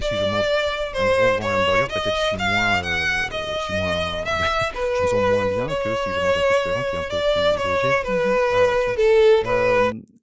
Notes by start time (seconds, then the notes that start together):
0.01 D5
0.93 C5
1.41 C#5
1.89 D#5
2.39 F5
2.82 F#5
3.30 D#5
4.25 E5
4.74 B4
5.68 C#5
7.10 D5
7.57 C#5
8.03 B4
8.96 A4
9.44 B4